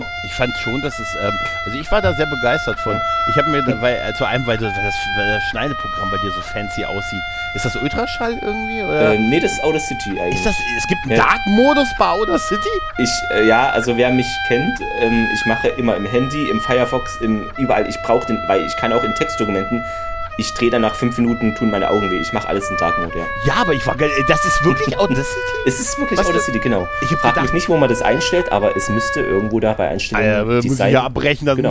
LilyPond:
\new Staff \with { instrumentName = "oboe" } { \time 4/4 \tempo 4 = 65 f''4 e''4 f''4 e''4 | f''4 g''4 dis''4 f''4~ | f''4 g''2 gis''4 | g''4 dis''4 f''4 g''4 |
gis''4 dis''2 e''4~ | e''2 dis''4 e''4~ | e''8 d''8 cis''4 d''4 b'4 | cis''4 d''4 b'4 cis''4 | }